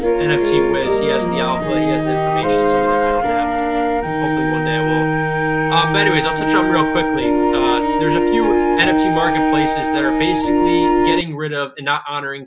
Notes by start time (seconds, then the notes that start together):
0.00 A#3 F4 A#4 C#5
0.40 G#3
0.81 G3 A#3 D#5
1.20 F3
1.60 D#3 D#4 G#4
2.04 G4
2.42 G#3 C5 F5
3.22 A#3 D4 A#4
4.01 D#3 D#4 G5
6.38 D#4
7.21 D4 F4 A#5
7.80 D#4
8.01 F4
8.42 G#5
8.80 D#4 G5
10.03 G#5
10.40 D4 F4 A#5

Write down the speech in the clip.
NFT whiz. He has the alpha, he has the information, something that I don't have. Hopefully, one day I will. Um, but anyways, I'll touch on real quickly. Uh, there's a few NFT marketplaces that are basically getting rid of and not honoring